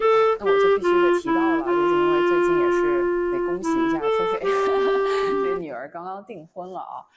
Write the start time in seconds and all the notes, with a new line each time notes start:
0.00 A4
0.43 G4
0.80 F4
1.23 E4
1.63 F4
3.60 E4
3.99 A4
4.42 G4